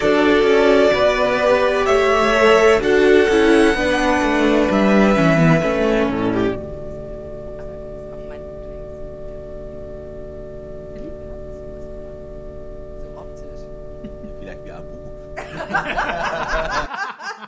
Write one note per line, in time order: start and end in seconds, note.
0.00 0.43 D4
0.00 1.42 F#4
0.00 0.93 A4
0.00 1.86 D5
0.43 0.90 C#4
0.93 1.87 B3
0.93 1.86 B4
1.42 2.35 G4
1.86 2.81 A3
1.86 2.80 C#5
1.86 2.79 E5
2.35 2.80 A4
2.80 3.28 D4
2.80 3.27 F#4
2.80 3.77 A4
2.80 4.70 F#5
3.28 3.74 C#4
3.28 3.77 E4
3.74 4.21 B3
3.74 5.15 D4
3.74 6.10 B4
4.21 4.68 A3
4.70 5.15 G3
4.70 6.11 E5
5.15 5.62 E3
5.15 5.37 C#4
5.37 5.60 B3
5.62 6.09 A3
5.62 6.55 C#4
6.10 6.54 A2
6.10 6.33 A4
6.10 16.86 D5
6.33 6.55 G4
6.54 16.85 D3
6.54 16.86 A3
6.54 16.86 F#4